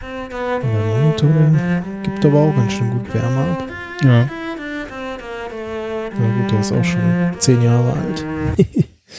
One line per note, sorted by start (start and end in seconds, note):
0.01 0.31 C4
0.31 0.61 B3
0.61 1.22 A3
1.24 1.53 E3
1.53 1.82 F3
1.82 3.04 G3
3.08 3.68 C4
3.68 4.27 F4
4.27 4.58 E4
4.58 4.88 D4
4.89 5.19 C4
5.19 5.50 A#3
5.50 6.11 A3
6.12 6.73 G3
6.75 7.33 F3
7.33 7.94 A#3
7.97 8.55 D#3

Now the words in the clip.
Der Monitor, der gibt aber auch ganz schön gut Wärme ab. Ja. Na gut, der ist auch schon zehn Jahre alt.